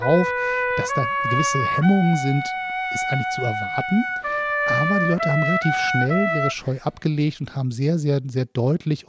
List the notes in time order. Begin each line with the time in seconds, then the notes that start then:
0.00 B4
0.88 C#5
1.81 F#5
4.23 D5
5.18 E5
5.61 F#5
6.09 E5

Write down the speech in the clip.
auf, dass da gewisse Hemmungen sind, ist eigentlich zu erwarten. Aber die Leute haben relativ schnell ihre Scheu abgelegt und haben sehr, sehr, sehr deutlich